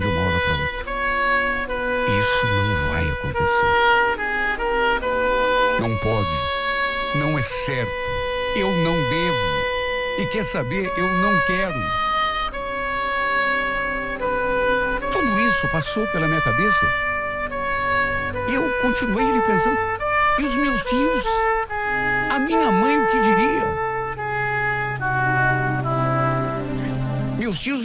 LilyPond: \new Staff \with { instrumentName = "oboe" } { \time 4/4 \tempo 4 = 72 b'4 cis''4 b'2 | ais'4 gis'8 ais'8 b'4 cis''4~ | cis''4 b'2.~ | b'4 cis''4 dis''4 cis''4~ |
cis''4 b'4 cis''4 d''4~ | d''4 cis''4 b'4 a'4 | d''8 cis''8 b'8 a'8 gis'4 a'4~ | a'4 gis'4 fis'4 e'4 | }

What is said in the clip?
de uma hora para outra. Isso não vai acontecer. Não pode. Não é certo. Eu não devo. E quer saber, eu não quero. Tudo isso passou pela minha cabeça. E eu continuei ele pensando, e os meus tios? A minha mãe o que diria? Meus tios